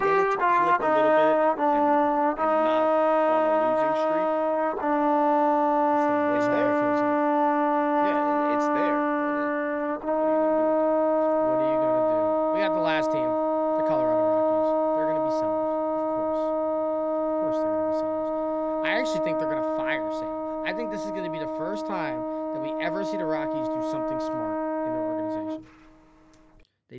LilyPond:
\new Staff \with { instrumentName = "trombone" } { \time 4/4 \tempo 4 = 75 g'8 f'8 dis'4 d'4 dis'4~ | dis'2 d'2~ | d'1~ | d'8 dis'2.~ dis'8~ |
dis'1~ | dis'1~ | dis'1~ | dis'1 | }